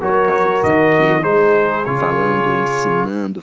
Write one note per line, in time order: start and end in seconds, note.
0.00 0.63 F#3
0.00 1.22 F#4
0.00 1.21 A#4
0.00 0.62 C#5
0.62 1.24 D#3
0.62 1.23 D#5
1.21 1.86 G#3
1.21 1.84 D#4
1.21 3.07 G#4
1.21 1.85 C5
1.85 3.09 C#3
1.85 3.09 F4
1.85 3.08 C#5